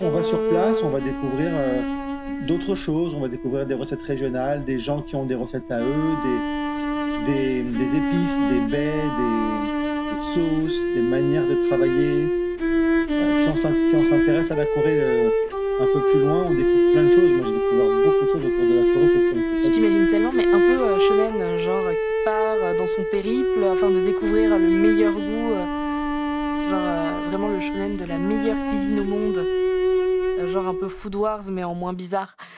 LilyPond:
\new Staff \with { instrumentName = "viola" } { \time 4/4 \tempo 4 = 62 a4 cis'2 e'4~ | e'2 d'2 | cis'4 d'2 f'4~ | f'4 e'8 d'8 e'4 a'4 |
g'4 f'4 g'4 f'4 | e'4 f'8 g'8 a'2 | fis'4 e'4 d'2~ | d'4 cis'4 fis'2 | }